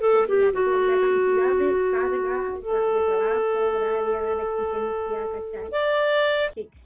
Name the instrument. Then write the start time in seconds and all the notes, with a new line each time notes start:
clarinet
0.00 A4
0.28 G4
0.53 F#4
2.61 A4
5.71 D5